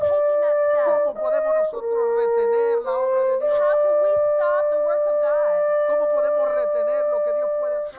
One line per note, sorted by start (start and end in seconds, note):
0.00 1.13 D5
1.15 1.72 D#5
1.72 2.85 A#4
2.85 3.41 C5
3.41 7.93 D5